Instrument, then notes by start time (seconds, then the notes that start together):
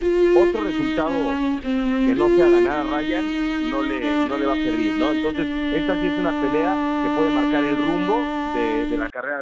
viola
0.01 F4
0.54 D#4
1.06 C#4
1.63 C4
2.16 F4
2.69 D#4
4.01 D4
4.30 D#4
5.34 D4